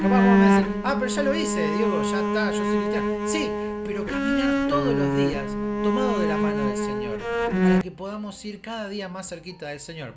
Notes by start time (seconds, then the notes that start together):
0.00 G3
0.63 G#3
4.09 C#4
4.71 C#3
5.32 G#3
7.19 A#3
7.51 F#3